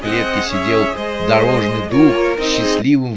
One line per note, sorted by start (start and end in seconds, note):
0.00 0.47 C4
0.00 1.88 G#4
0.00 0.48 D#5
0.00 0.51 F#5
0.47 0.93 C#4
0.47 0.95 C#5
0.47 0.96 E5
0.95 1.90 G#3
0.95 1.88 C5
0.95 1.90 D#5
1.89 2.37 A#3
1.89 2.36 F4
1.89 2.62 A#4
1.89 2.37 C#5
2.37 2.82 C4
2.37 2.82 D#4
2.37 2.82 D#5
2.62 2.82 G#4